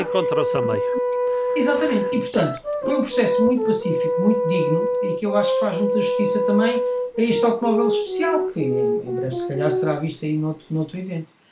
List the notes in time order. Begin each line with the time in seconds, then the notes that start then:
0.00 B4
2.35 E5
2.64 D5
2.82 C5
3.10 B4
3.56 A4
3.80 B4
5.24 C5
5.69 B4
7.14 A#4
7.61 G#4
8.06 F#4
8.56 G#4
9.05 F#4
9.31 F4
9.53 F#4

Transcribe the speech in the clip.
Encontrou-se a meio. Exatamente, e portanto foi um processo muito pacífico, muito digno e que eu acho que faz muita justiça também a este automóvel especial, que em, em breve se calhar será visto aí noutro, noutro evento.